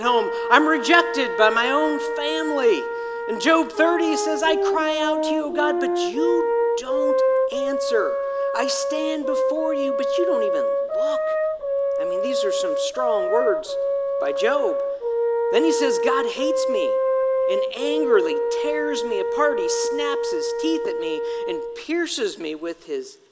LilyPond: \new Staff \with { instrumentName = "horn" } { \time 4/4 \tempo 4 = 88 ais'1~ | ais'4. gis'4 g'8 dis'4 | f'4 ais'4 c''4 cis''4~ | cis''4. c''8 cis''2 |
dis''4 cis''2 dis''4 | cis''2 ais'2 | c''2 ais'2~ | ais'1 | }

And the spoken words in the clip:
home. I'm rejected by my own family. And Job 30, says, I cry out to you, O God, but you don't answer. I stand before you, but you don't even look. I mean, these are some strong words by Job. Then he says, God hates me and angrily tears me apart. He snaps his teeth at me and pierces me with his